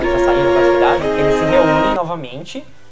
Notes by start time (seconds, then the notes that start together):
0.00 A#3 F4 A#4 C#5
0.98 C4 D#4 G#4 D#5
1.48 A#4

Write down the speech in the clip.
eles já saíram da hospedagem, eles se reúnem novamente